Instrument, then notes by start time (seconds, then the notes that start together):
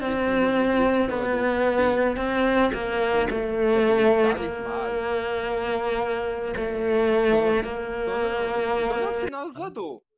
cello
0.00 C4
1.10 B3
2.16 C4
2.73 A#3
3.30 A3
4.36 A#3
6.56 A3
7.64 A#3